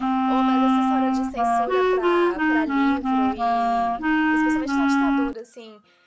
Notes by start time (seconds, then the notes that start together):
0.00 C4
1.34 A#3
1.67 F#4
2.00 F4
2.35 D#4
2.65 C#4
3.01 C4
3.36 A#3
3.98 D#4
4.64 C#4